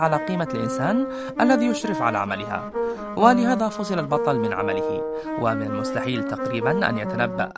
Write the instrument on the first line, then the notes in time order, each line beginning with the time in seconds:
bassoon
0.01 D#4
0.44 C4
1.35 D4
1.81 D#4
2.25 G#3
2.72 A#3
2.95 G#3
3.17 G3
3.63 G#3
4.08 A#3
4.55 D#3
5.23 D#4
5.45 C#4
5.66 C4
6.11 C#4
6.37 C4
6.59 A#3
6.85 G#3
7.02 F#3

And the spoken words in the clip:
على قيمة الإنسان الذي يشرف على عملها. ولهذا فصل البطل من عمله. ومن المستحيل تقريبا أن يتنبأ